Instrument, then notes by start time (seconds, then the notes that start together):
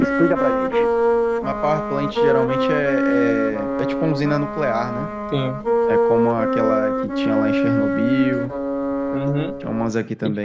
bassoon
0.00 C#4
0.34 C4
0.71 A#3
1.42 G#3
2.14 A#3
2.47 C4
2.82 C#4
3.52 C#3
4.23 G#3
5.64 A#3
6.36 C4
7.07 C#4
8.47 C#3